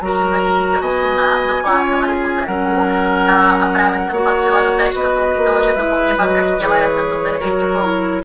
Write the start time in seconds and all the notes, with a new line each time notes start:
0.00 F#3 F#4 A#4 A#5
0.80 B3 D#5 G#5
1.64 C#4 F4 C#5
2.06 G#4
2.45 F#3 C#4 A#4 F#5
4.10 A#3 F#4 C#5
4.94 B3 B4 D#5
5.37 A#3
5.74 G#3 E4 E5
6.17 F#3 F#4 D#5
6.58 E3 G#4 C#5
7.39 F#3 F#4 A#4
7.81 E4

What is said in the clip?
tuším 2018 doplácela hypotéku uh, a právě jsem patřila do té škatulky toho, že to po mně banka chtěla, já jsem to tehdy jako